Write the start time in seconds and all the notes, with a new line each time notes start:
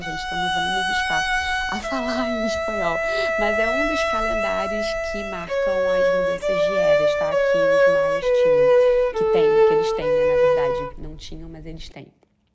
0.00 F#5
1.82 E5
5.48 C#5
6.41 D5
7.31 C#5
8.21 B4
9.12 A4
10.00 B4